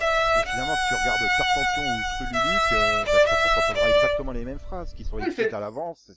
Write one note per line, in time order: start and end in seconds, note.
0.00 0.45 E5
0.45 2.33 F#5
2.33 3.03 E5
3.06 3.26 D5
3.26 3.73 E5
3.75 4.22 D5